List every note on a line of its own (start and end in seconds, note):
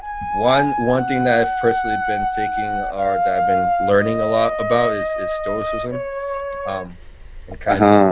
0.00 0.96 G#5
0.96 2.92 F#5
2.95 3.92 F5
3.92 5.88 D#5
5.90 6.88 C#5